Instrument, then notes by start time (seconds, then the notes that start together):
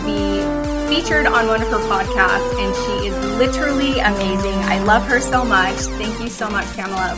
bassoon
0.00 D4
1.03 A3
2.04 B3
3.06 C4
4.05 G3
5.08 C3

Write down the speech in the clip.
be featured on one of her podcasts, and she is literally amazing. I love her so much. Thank you so much, Pamela,